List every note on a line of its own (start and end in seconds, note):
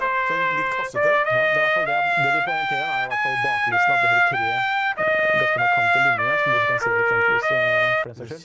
0.00 0.93 C5
0.94 1.24 D5
1.24 1.86 D#5
1.86 2.47 F5
2.47 3.08 G5
3.10 3.71 G#5
3.71 4.33 F5
4.33 4.95 G5
4.97 5.58 D#5
5.58 6.17 F5
6.17 6.79 D5
6.81 7.42 A#4
7.42 8.04 D#5